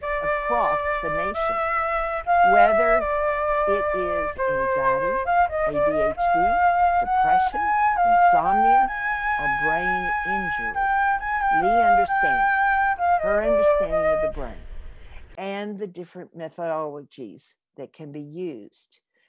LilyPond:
\new Staff \with { instrumentName = "flute" } { \time 4/4 \tempo 4 = 134 d''2. e''4~ | e''4 f''4 e''8. d''4~ d''16~ | d''4.~ d''16 c''2 f''16~ | f''16 dis''8 d''8 dis''8 f''2 fis''16~ |
fis''8. gis''4 f''4 g''4 gis''16~ | gis''1 | g''4 gis''8 g''8 f''4 g''4~ | g''4 f''8 dis''8 d''4 dis''4 | }